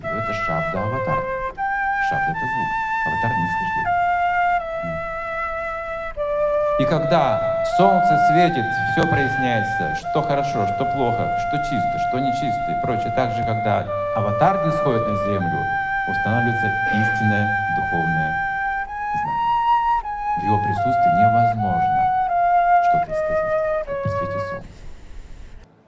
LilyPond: \new Staff \with { instrumentName = "flute" } { \time 4/4 \tempo 4 = 78 e''4 c''4 g''4 a''4~ | a''4 f''4 e''2 | d''4 e''4 f''4 g''4~ | g''4 f''2.~ |
f''2 d''2 | g''1~ | g''8 gis''8 ais''4 gis''4 f''4 | fis''4 f''4 dis''4 cis''4 | }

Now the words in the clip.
Называется шабда-аватар. Шабда— это звук, аватар— нисхождение. И когда солнце светит, все проясняется, что хорошо, что плохо, что чисто, что нечисто и прочее. Также, когда аватар не сходит на землю, устанавливается истинное духовное знание. В его присутствии невозможно что-то исказить, как при свете солнца.